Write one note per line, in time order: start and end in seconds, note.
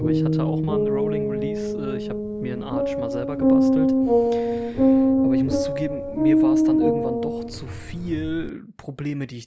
0.00 0.67 D#3
0.67 2.71 G#3
2.71 3.39 C#4
3.40 4.06 C4
4.06 4.74 A#3
4.77 5.45 C4
5.49 6.15 C#4
6.15 6.80 D#4
6.80 7.48 A#3